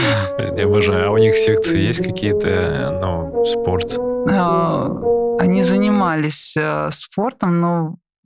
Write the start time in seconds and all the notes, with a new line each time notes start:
0.01 C#4
0.55 G#3
1.11 A3
1.64 E3
1.96 F#3
2.23 G#3
2.77 C#4
3.33 A#3
3.90 B3
4.46 F#3
5.02 A#3
5.54 B3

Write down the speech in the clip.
Я обожаю. А у них секции есть какие-то, ну, спорт? Они занимались э, спортом, но